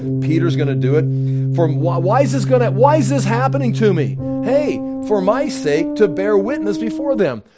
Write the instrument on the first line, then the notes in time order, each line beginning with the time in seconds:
tuba
0.00 C3
4.18 C4
5.70 D4
6.45 D#4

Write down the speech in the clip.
Peter's going to do it. For why, why is this going to? Why is this happening to me? Hey, for my sake, to bear witness before them.